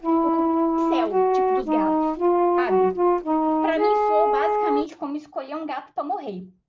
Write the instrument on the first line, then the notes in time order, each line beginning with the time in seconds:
saxophone
0.00 E4
1.08 F#4
1.63 D#4
2.16 F4
2.65 F#4
2.93 F4
3.22 D#4
3.75 G#4